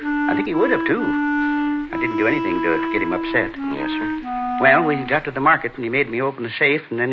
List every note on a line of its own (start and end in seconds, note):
0.00 0.47 D4
0.49 0.95 E4
0.95 1.88 D4
1.88 3.51 E4
3.53 3.74 C#4
3.74 4.20 D#4
4.20 5.13 B3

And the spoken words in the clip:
I think he would have, too. I didn't do anything to get him upset. Yes, sir. Well, we got to the market, and he made me open the safe, and then